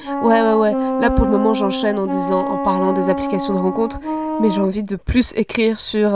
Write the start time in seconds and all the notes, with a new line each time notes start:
0.00 C#4
0.66 C4
2.01 C#4
4.00 D#4